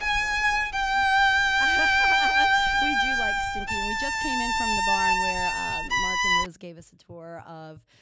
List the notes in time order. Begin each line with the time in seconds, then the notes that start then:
0.00 G#5
0.72 G5
3.67 A5
5.90 B5